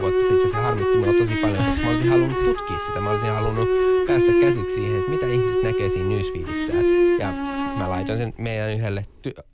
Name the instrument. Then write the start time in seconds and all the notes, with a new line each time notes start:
viola
0.00 F#4
0.52 G#4
0.78 F#4
1.04 F4
1.28 D#4
1.55 C#4
1.77 D#4
2.02 F4
2.31 F#4
2.54 G#4
3.55 F#4
4.07 F4
4.55 F#4
6.47 D#4
6.70 F4
7.20 C#4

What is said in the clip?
vuotta sitten ja se harmitti mua tosi paljon, koska mä olisin halunnut tutkia sitä. Mä olisin halunnut päästä käsiksi siihen, että mitä ihmiset näkee siinä newsfeedissään. Ja mä laitoin sen meidän yhdelle ty-